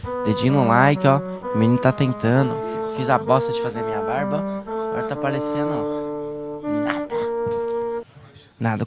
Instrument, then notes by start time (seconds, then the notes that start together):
bassoon
0.04 B3
0.47 G3
0.93 F#3
1.41 B3
1.86 G#3
2.33 A3
3.24 A#3
3.73 A3
4.15 G3
4.65 A3
5.12 D3
6.61 D4
7.09 A#3